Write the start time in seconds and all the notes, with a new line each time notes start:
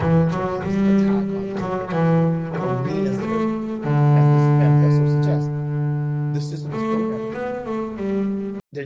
0.00 E3
0.30 F#3
0.63 G3
1.60 F#3
1.91 E3
2.58 F#3
2.88 G3
3.21 A3
3.84 D3
6.71 A3
7.33 B3
7.65 A3
7.96 G3